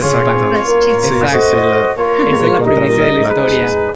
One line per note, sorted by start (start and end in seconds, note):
0.00 0.33 C#4
0.00 1.30 F4
0.00 0.65 G#4
0.00 1.30 C#5
0.33 0.64 C4
0.64 1.30 A#3
0.64 1.31 A#4
1.30 1.96 A3
1.30 1.98 F#4
1.30 1.97 C5
1.30 1.96 D#5
1.96 2.29 A#3
1.96 2.63 F4
1.96 3.29 A#4
1.96 2.62 C#5
2.30 2.62 G#3
2.62 3.27 G3
2.62 3.95 D#4
2.62 3.28 D#5
3.27 3.93 G#3
3.27 3.95 G#4
3.27 3.94 B4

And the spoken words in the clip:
Exacto. Las chispas. Sí, Exacto. sí, sí. la- Esa es la primicia de la, la historia. chispa.